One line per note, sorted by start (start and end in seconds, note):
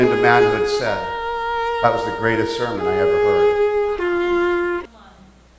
0.01 0.83 G#4
0.83 2.77 A#4
2.77 3.98 G#4
3.98 4.80 F4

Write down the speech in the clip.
into manhood, said, That was the greatest sermon I ever heard.